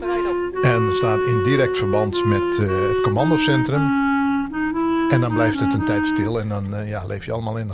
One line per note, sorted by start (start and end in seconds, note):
0.00 0.52 F4
0.52 2.10 F#4
2.10 2.62 F4
2.65 3.15 F#4
3.15 3.68 D#4
3.69 4.48 C#4
4.49 4.72 D#4
4.72 5.25 E4
5.27 5.53 D#4
5.53 5.76 C#4
5.76 6.29 D#4